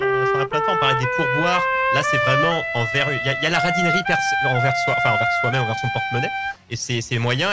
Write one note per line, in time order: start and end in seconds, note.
0.00 0.50 G4
0.51 1.02 A4
1.02 1.52 B4
1.52 2.02 C5
2.02 2.50 D5
2.50 3.51 E5
3.52 4.03 F5
4.05 4.54 G5
4.54 5.52 F5
5.52 6.53 G5